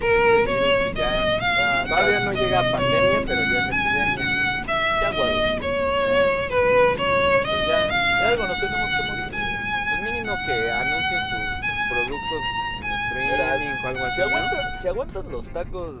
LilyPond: \new Staff \with { instrumentName = "violin" } { \time 4/4 \tempo 4 = 129 ais'4 cis''4 dis''4 f''4 | fis''4 dis''4 cis''4 fis''4 | gis''4 fis''4 e''4 dis''4 | cis''2 b'4 cis''4 |
dis''4 f''4 fis''2 | gis''2 fis''2~ | fis''4 gis''4 ais''4. gis''8~ | gis''2 fis''2 | }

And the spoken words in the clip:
de este virus que ya Ah, todavía no llega a pandemia, pero ya es epidemia. Ya aguados. Bueno. Pues ya, De algo nos tenemos que morir. pues mínimo que anuncien sus productos en streaming Verás, o algo así, Si ¿no? aguantas, si aguantas los tacos